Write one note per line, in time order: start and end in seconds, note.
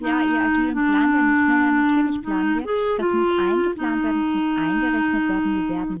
0.00 0.72 D#4
0.72 2.22 D4
2.22 2.60 D#4
2.64 2.99 G#4
2.99 3.74 F4
3.75 5.97 D#4